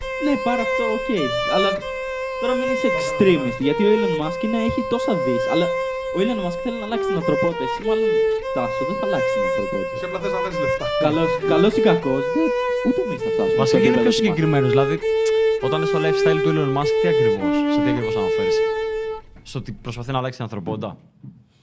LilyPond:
\new Staff \with { instrumentName = "violin" } { \time 4/4 \tempo 4 = 100 c''2 d''4 c''4~ | c''2 ais'4 c''4~ | c''2.~ c''8 g'8 | c''8 ais'8 a'4 c''2~ |
c''4 b'8 c''8 d''8 b'8 g'8 a'8 | b'2 a'2 | gis'4 a'4 g'2 | a'4 d'4 a'2 | }